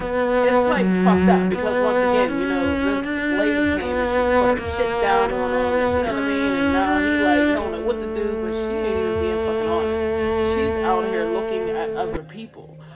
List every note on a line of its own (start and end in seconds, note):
0.00 0.75 B3
0.75 1.51 F#3
1.54 2.28 B3
2.28 3.04 C#4
3.04 3.80 D4
3.80 4.56 B3
4.57 5.30 A#3
5.30 6.06 B3
6.09 6.84 C#4
6.84 7.58 D4
7.58 12.13 A3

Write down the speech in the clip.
it's like fucked up because once again, you know, this lady came and she put her shit down on him and you know what I mean? And now he like he don't know what to do, but she ain't even being fucking honest. She's out here looking at other people.